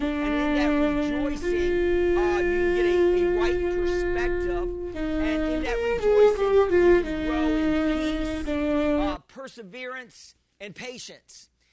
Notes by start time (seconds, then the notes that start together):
0.00 D4
1.41 F4
4.93 D#4
5.65 A#4
5.99 G#4
6.36 G4
6.69 F4
7.03 D#4
8.45 D4